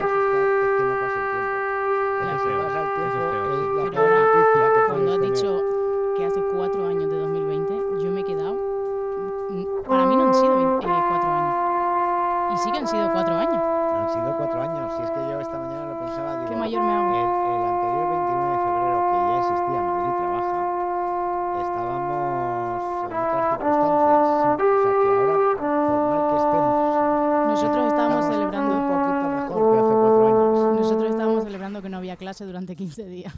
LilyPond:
\new Staff \with { instrumentName = "trombone" } { \time 4/4 \tempo 4 = 61 g'1 | a'4 g'2.~ | g'2 c'4 f'4~ | f'4 e'2.~ |
e'4 f'2.~ | f'2.~ f'8 e'8 | d'4 g'4 d'2~ | d'4 cis'4 a2 | }